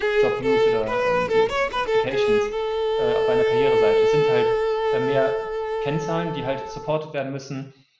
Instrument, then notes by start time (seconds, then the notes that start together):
violin
0.00 G#4
0.42 A4
0.87 B4
1.28 A4
1.49 C#5
1.71 B4
1.86 A4
2.11 G#4
2.51 A4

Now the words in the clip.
Job Views oder ähm, die Applications äh, bei einer Karriereseite. Es sind halt äh, mehr Kennzahlen, die halt supported werden müssen